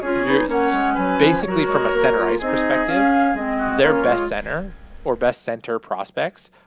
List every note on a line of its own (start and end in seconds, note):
0.00 0.26 C#4
0.00 0.24 F4
0.00 0.48 G#4
0.00 0.48 C#5
0.24 0.48 B3
0.24 0.47 D#4
0.47 0.72 A#3
0.47 1.42 C#4
0.47 0.94 C#5
0.47 0.96 F#5
0.72 0.96 G#3
0.94 1.20 F#3
0.94 1.41 B4
0.94 1.41 G#5
1.20 1.44 F3
1.41 1.67 F#3
1.41 2.15 F#4
1.41 2.36 C#5
1.47 2.38 A#4
1.67 1.91 G#3
1.92 2.39 A#3
2.15 2.39 F4
2.38 2.86 C4
2.38 2.87 D#4
2.38 3.57 G#4
2.38 2.87 D#5
2.86 3.34 C#4
2.86 3.35 C#4
2.86 3.35 F5
3.34 3.81 G#3
3.34 3.82 C4
3.34 3.83 D#5
3.58 3.81 F#4
3.81 4.05 A#3
3.81 4.06 C#4
3.81 4.29 F4
3.81 4.31 C#5
4.06 4.29 G#3
4.06 4.31 F4